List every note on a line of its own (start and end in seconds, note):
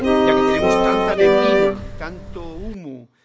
0.00 0.57 C4
0.00 0.57 D#4
0.00 0.58 G4
0.00 1.17 D#5
0.57 1.15 F#3
0.57 1.14 C4
0.57 1.15 A4
1.15 1.72 G3
1.15 1.74 B3
1.15 1.74 G4
1.15 1.74 D5